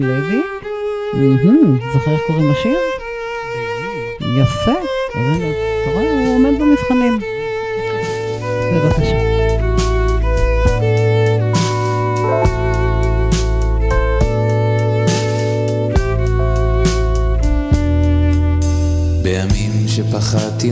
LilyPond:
\new Staff \with { instrumentName = "violin" } { \time 4/4 \tempo 4 = 100 g'4 gis'2 ais'4 | c''4 ais'2 d''4 | c''8 ais'8 a'2 b'4 | a'2 b'4 a'4 |
fis'4 b'4 a'4 fis'4~ | fis'2. a'4~ | a'2~ a'8 g'8 fis'4~ | fis'4 d'2. | }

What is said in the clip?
לוי. מהמם, זוכר איך קוראים לשיר? בימים. יפה. אז אתה רואה, הוא עומד במבחנים. בבקשה. בימים שפחדתי